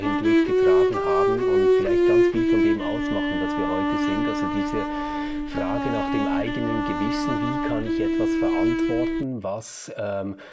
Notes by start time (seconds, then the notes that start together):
0.01 D4
0.24 E4
0.46 F#4
0.93 G4
1.38 F#4
1.87 F4
2.34 E4
2.78 D4
5.52 C#4
6.45 D4
7.85 E4